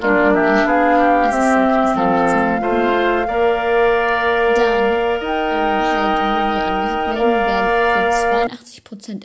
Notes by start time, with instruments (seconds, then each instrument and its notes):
0.00 bassoon A#3, clarinet D4, oboe F4, flute D5
0.34 oboe G4, flute E5
0.64 bassoon B3, oboe G#4, flute F5
0.98 oboe G4
1.30 bassoon C4, clarinet C4, flute E5
1.94 bassoon F3, oboe A4, flute F5
2.59 bassoon A3, clarinet F4, oboe C5
3.27 bassoon A#3, clarinet A#4, oboe D5
5.19 bassoon D#4, oboe D#5, flute G5
7.15 bassoon A#3, oboe D5, flute F5